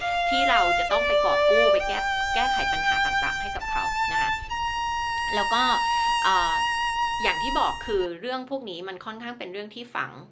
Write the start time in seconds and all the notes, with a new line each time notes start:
0.00 F5
0.90 D5
1.79 G5
3.60 A5
4.49 A#5